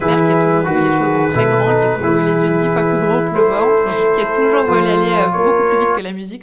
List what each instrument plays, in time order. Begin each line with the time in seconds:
0.00 tuba E3, trombone E4, horn G#4, trumpet B4
0.64 tuba D#3, trombone F#4, horn F#4
1.01 horn G#4
1.33 tuba B2, trombone E4, horn A4
1.65 trombone D#4
1.98 tuba E3, trombone E4, horn G#4
3.32 tuba A3, horn A4, trumpet C5
4.67 tuba F3, trombone F4
5.31 tuba A#3, horn A#4, trumpet C#5